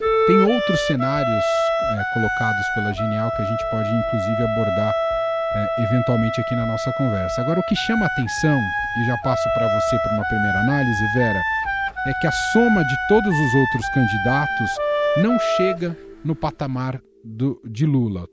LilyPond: \new Staff \with { instrumentName = "clarinet" } { \time 4/4 \tempo 4 = 122 a'4 d''4 e''2 | fis''2 e''2~ | e''1~ | e''2.~ e''8. fis''16~ |
fis''8. gis''2 e''4~ e''16~ | e''8. fis''4 gis''4 a''4 g''16~ | g''16 fis''2~ fis''8. a''4 | g''2 d''4 e''4 | }